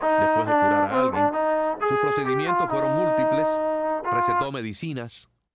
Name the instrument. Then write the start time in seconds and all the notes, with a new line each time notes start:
trombone
0.01 D#4
0.46 D4
0.90 C4
1.15 D4
1.32 D#4
1.80 G#4
2.25 G4
2.47 F4
2.69 D#4
4.04 F4